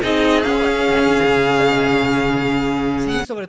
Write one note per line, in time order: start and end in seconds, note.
0.00 0.43 C4
0.00 0.42 D#4
0.00 3.24 G#4
0.00 0.43 D#5
0.43 3.25 C#4
0.43 1.23 C#4
0.43 3.06 F5
1.23 3.25 C#3
3.07 3.25 F#5